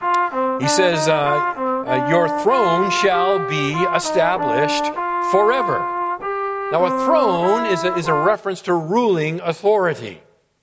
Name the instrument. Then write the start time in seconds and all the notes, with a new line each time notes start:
trombone
0.01 F4
0.31 C4
0.61 D4
0.92 D#4
1.25 F4
1.55 C4
1.86 D4
2.48 F4
3.10 G4
3.73 F4
4.03 D#4
4.38 D4
4.95 F4
6.21 G4
6.78 C4
7.41 E4
8.05 F4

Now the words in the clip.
He says, uh, uh, Your throne shall be established forever. Now, a throne is a, is a reference to ruling authority.